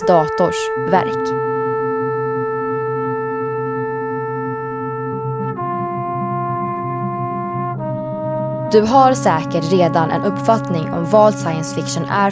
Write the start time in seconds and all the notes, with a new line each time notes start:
0.00 A4
5.56 F4
7.78 D#4
8.84 C#4